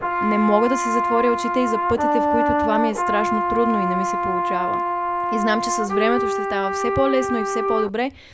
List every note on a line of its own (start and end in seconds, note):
0.01 1.96 F4
1.96 2.95 D4
2.96 5.89 F4
5.89 7.86 G4